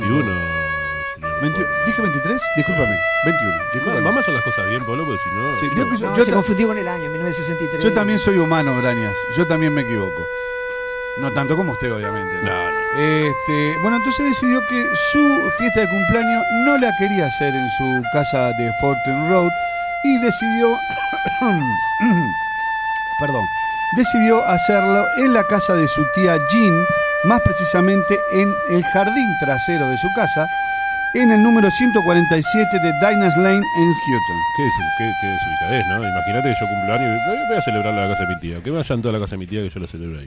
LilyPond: \new Staff \with { instrumentName = "trumpet" } { \time 4/4 \tempo 4 = 50 cis''4 d''4 e''4 d''4 | cis''4 b'2.~ | b'2 a'4 c''4 | d''4 e''8 f''8 g''4 f''4~ |
f''4 g''4 a''2 | f''4 d''2. | g''2 gis''4 f''4 | ais''4 g''4 f''2 | }